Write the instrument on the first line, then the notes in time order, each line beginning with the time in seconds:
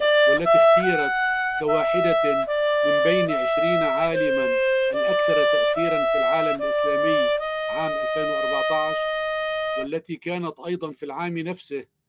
clarinet
0.00 D5
0.44 E5
0.81 F#5
1.67 E5
2.47 D5
3.27 E5
4.12 C5
4.93 D5
5.75 E5
6.59 D5
7.39 D#5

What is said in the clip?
والتي اختيرت كواحدة من بين عشرين عالما الأكثر تأثيرا في العالم الإسلامي عام 2014 والتي كانت أيضا في العام نفسه